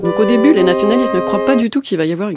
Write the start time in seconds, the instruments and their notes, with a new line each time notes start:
0.00 tuba G3, horn G4, saxophone B4, clarinet D5
0.54 tuba C4, saxophone C5, clarinet D#5
1.10 horn G#4